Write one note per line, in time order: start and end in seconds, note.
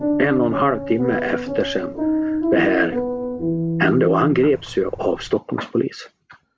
0.00 0.48 D4
0.50 0.98 C#4
0.98 1.46 B3
1.46 1.95 C#4
1.97 2.41 D#4
2.41 2.90 E4
2.91 3.39 B3
3.39 4.35 E3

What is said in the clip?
En och en halv timme efter sen det här hände och han greps ju av Stockholmspolis.